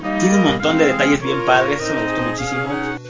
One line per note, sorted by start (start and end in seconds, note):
0.00 0.60 G3
0.00 0.60 A#3
0.00 0.30 D#4
0.00 0.59 D#5
0.30 0.60 A#4
0.59 1.19 G#3
0.59 1.20 C4
0.59 0.89 D#4
0.59 1.18 F5
0.89 1.19 G#4
1.19 1.78 A#3
1.19 1.79 F4
1.19 2.06 A#4
1.19 1.78 C#5
1.78 2.37 C4
1.78 2.38 D#4
1.78 2.38 D#5
2.06 2.95 G#4
2.37 2.96 C#4
2.37 2.68 C#4
2.37 2.67 F5
2.68 2.97 D#4
2.68 2.97 F#5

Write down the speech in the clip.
tiene un montón de detalles bien padres, eso me gustó muchísimo.